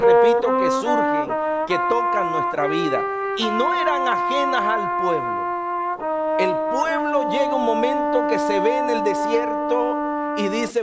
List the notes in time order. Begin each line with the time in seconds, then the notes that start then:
0.00 A#3
0.43 C4
0.84 D4
1.28 D#4
1.69 F4
2.58 G4
3.41 F4
6.00 D#4
6.86 D4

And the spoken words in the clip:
repito, que surgen, que tocan nuestra vida y no eran ajenas al pueblo. El pueblo llega un momento que se ve en el desierto y dice,